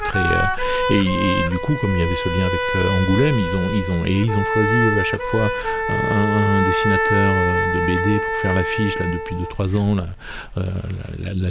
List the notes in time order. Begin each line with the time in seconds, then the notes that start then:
0.00 G#4
0.12 F#4
0.57 B4
1.05 C5
1.50 B4
4.27 A4
5.18 B4
5.63 A4